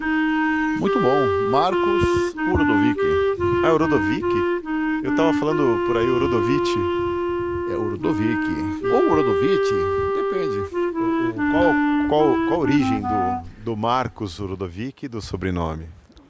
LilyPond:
\new Staff \with { instrumentName = "clarinet" } { \time 4/4 \tempo 4 = 143 dis'2 g'2 | f'4. dis'8 d'4 g'4 | f'4 dis'4 f'4 dis'4 | d'4 f'2.~ |
f'2. dis'4~ | dis'4 g'2.~ | g'4. f'8 e'4 d'4~ | d'4 e'4 d'8 c'8 b4 | }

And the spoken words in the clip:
Muito bom, Marcos Urodovic. Ah, Urodovic? Eu estava falando por aí, É Urodovic. Ou Urodovic, depende. O, o, qual, Qual, qual a origem do, do Marcos Urodovic e do sobrenome?